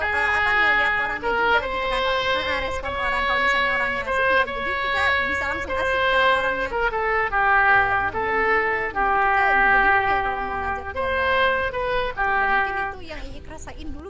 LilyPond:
\new Staff \with { instrumentName = "oboe" } { \time 4/4 \tempo 4 = 148 gis'2. ais'4 | c''2. cis''4~ | cis''2 c''4 cis''4~ | cis''2 c''2~ |
c''8 ais'8 a'4 g'2 | a'2 g'2~ | g'2. c''4~ | c''4 b'4 g'2 | }